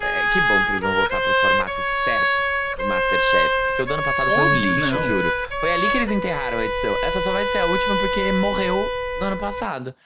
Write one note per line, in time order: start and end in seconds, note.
0.00 0.81 G#4
0.81 1.09 A#4
1.09 1.64 C5
1.66 2.76 C#5
2.77 3.86 C5
3.86 4.91 C#5
4.91 5.46 B4
5.50 6.05 C#5
6.06 9.64 B4